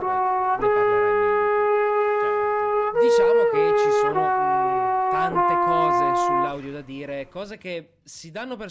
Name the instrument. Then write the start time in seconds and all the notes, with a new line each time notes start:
trombone
0.00 F#4
0.61 G#4
2.94 A#4
3.52 G#4
4.13 F#4
5.34 F4